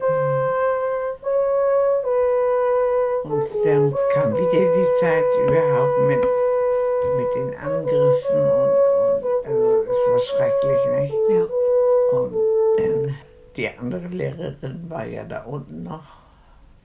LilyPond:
\new Staff \with { instrumentName = "horn" } { \time 4/4 \tempo 4 = 146 c''2. cis''4~ | cis''4 b'2. | a'8 gis'4 cis''4 b'4.~ | b'1~ |
b'2~ b'8 cis''8 b'4 | cis''2~ cis''8 b'8 a'4 | b'4 cis''2 a'4 | b'2 a'2 | }